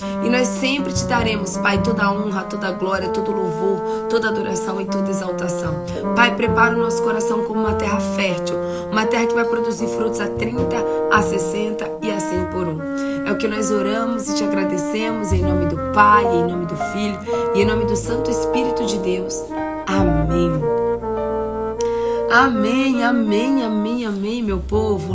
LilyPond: \new Staff \with { instrumentName = "bassoon" } { \time 4/4 \tempo 4 = 80 g4 fis4 g4 gis4 | a2~ a8 g8 f4 | g8 a8 ais4 a8 g8 f4 | ais4 ais,4 dis2 |
dis'4 cis'4 c'4 d'4 | dis'8 d'8 c'8 ais8 gis4 ais4 | dis2 dis'8 d'8 c'8 ais8 | a4 ais4 c'8 cis'8 dis'4 | }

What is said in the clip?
E nós sempre te daremos, Pai, toda a honra, toda a glória, todo louvor, toda adoração e toda exaltação. Pai, prepara o nosso coração como uma terra fértil, uma terra que vai produzir frutos a 30, a 60 e a 100 por um. É o que nós oramos e te agradecemos em nome do Pai, em nome do Filho e em nome do Santo Espírito de Deus. Amém. Amém, amém, amém, amém, meu povo.